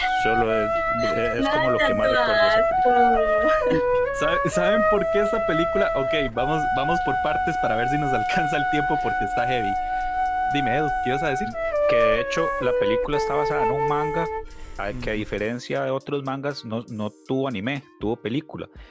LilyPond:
\new Staff \with { instrumentName = "flute" } { \time 4/4 \tempo 4 = 133 fis''4 e''2 dis''4~ | dis''4 e''4 fis''4 dis''4 | b'4 cis''4 dis''4 e''4~ | e''2 fis''2~ |
fis''1~ | fis''1~ | fis''4. e''8 d''4 cis''4 | b'4 a'2. | }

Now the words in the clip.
solo es, como lo que más recuerdo ¿Saben por qué esta película? Ok, vamos, vamos por partes para ver si nos alcanza el tiempo porque está heavy. Dime, Edu, ¿qué ibas a decir? Que de hecho la película está basada en un manga que a diferencia de otros mangas no, no tuvo anime, tuvo película